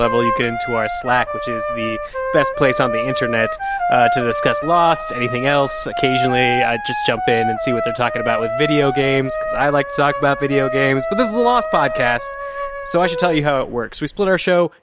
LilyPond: \new Staff \with { instrumentName = "flute" } { \time 4/4 \tempo 4 = 143 c''4 f''4. dis''8 d''4~ | d''4 c''4 d''2 | dis''8 g''8 f''4 d''4 dis''4~ | dis''2 f''4 g''4 |
gis''4 fis''4 e''4 dis''4 | e''4 fis''8 e''8 dis''4 cis''4~ | cis''4 dis''4 e''4 dis''4~ | dis''4 cis''2 b'4 | }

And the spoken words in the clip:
level, you get into our Slack, which is the best place on the internet, uh, to discuss Lost, anything else. Occasionally, I just jump in and see what they're talking about with video games, because I like to talk about video games. But this is a Lost podcast. So I should tell you how it works. We split our show